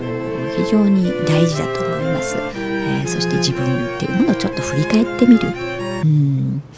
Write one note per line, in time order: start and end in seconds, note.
0.00 1.01 A3
0.00 1.01 E4
0.00 1.04 A4
0.00 1.01 C5
1.01 1.51 D4
1.01 1.49 F4
1.01 1.54 B4
1.01 1.53 D5
1.49 1.75 C4
1.49 1.99 G4
1.49 2.53 C5
1.49 2.01 E5
1.75 2.00 A#3
1.99 2.52 A3
1.99 2.24 C4
1.99 2.52 F5
2.29 2.54 D4
2.52 3.02 G3
2.52 3.02 E4
2.52 3.04 A#4
2.52 3.03 G5
3.02 3.53 F3
3.02 4.03 F4
3.02 3.54 G#4
3.02 3.51 G#5
3.51 3.78 C4
3.51 4.03 C#5
3.51 4.51 G5
3.81 4.03 A#3
4.03 4.28 C4
4.03 4.56 E4
4.03 5.28 C5
4.28 4.52 A#3
4.51 5.27 G#3
4.51 6.03 F4
4.51 5.02 G#5
5.05 5.55 F5
5.28 5.54 C#4
5.28 5.54 G#4
5.55 5.78 C4
5.55 6.03 C#5
5.55 5.79 G5
5.78 6.03 G3
5.78 6.03 A#5